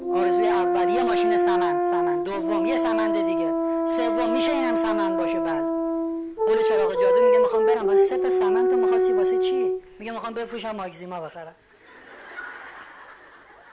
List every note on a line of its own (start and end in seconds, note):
0.00 2.31 F4
2.33 6.37 E4
6.37 6.93 A4
6.93 7.50 B4
7.50 7.79 A4
7.80 8.08 G4
8.08 9.81 F#4